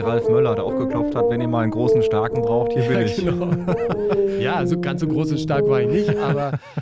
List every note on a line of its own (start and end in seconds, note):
0.01 0.23 A#3
0.23 0.45 A3
0.45 0.68 A#3
0.68 0.90 C4
0.90 1.13 D4
1.16 1.38 A#3
1.38 1.83 D#4
1.83 2.29 A3
2.31 3.20 A#3
3.20 3.66 F3
3.68 3.91 A#3
3.91 4.12 G#3
4.12 4.58 G3
4.58 5.02 F3
5.02 5.48 D#3
5.52 6.42 G#3